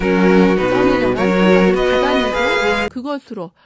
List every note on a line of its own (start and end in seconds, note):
0.00 0.58 F#3
0.00 0.56 C#4
0.00 1.14 F#4
0.00 0.56 A#4
0.56 1.17 B2
0.56 1.14 D#4
0.56 1.15 B4
1.16 1.74 F#3
1.16 2.31 F#4
1.16 1.73 A#4
1.16 1.74 C#5
1.73 2.32 B3
1.73 2.88 B4
1.73 2.33 D#5
2.31 2.60 A#3
2.31 2.88 G#4
2.31 2.88 F5
2.60 2.88 G#3